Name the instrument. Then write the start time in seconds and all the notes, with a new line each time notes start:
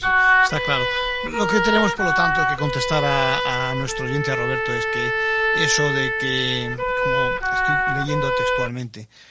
oboe
0.02 F#4
0.49 B4
1.32 A#4
1.97 F#4
2.57 B4
3.87 A4
6.77 B4
7.40 F#4
8.08 B4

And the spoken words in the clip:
Sí, Está claro. Lo que tenemos, por lo tanto, que contestar a, nuestro oyente, a Roberto, es que eso de que, como estoy leyendo textualmente,